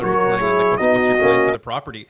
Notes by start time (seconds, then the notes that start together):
0.00 F#3 F#4 A#4 C#5
0.39 E4 G#4
0.76 B3 D#4 F#4 D#5
1.18 A#3 C#4